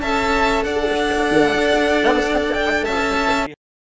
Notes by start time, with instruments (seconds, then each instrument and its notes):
0.00 cello C#4, viola A4, violin E5 A5
0.63 cello D4, violin D5 F#5
2.52 violin G5
2.84 cello C#4, violin E5 A5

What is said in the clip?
بس مو مشكلة. مو مشكلة. لا بس حتى حتى لو تفكر فيها